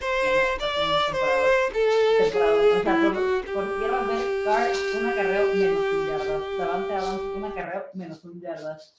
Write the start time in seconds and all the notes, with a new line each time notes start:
0.00 C5
0.59 D5
1.12 C5
1.73 A4
2.32 G#4
2.86 E4
3.13 F#4
3.46 G4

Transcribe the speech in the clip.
tiene, está teniendo un temporada, temporada, o sea, por, por tierra, Derek Carr, un acarreo menos un yarda. Davante Adams, un acarreo menos un yarda.